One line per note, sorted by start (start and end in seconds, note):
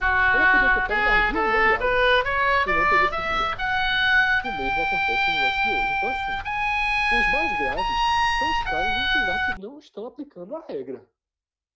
0.01 0.89 F#4
0.89 1.33 G#4
1.34 1.78 A4
1.80 2.24 B4
2.24 2.66 C#5
2.66 3.11 D5
3.11 3.55 E5
3.58 4.43 F#5
4.43 6.43 G5
6.44 7.76 G#5
7.76 8.65 A#5
8.65 9.54 F#5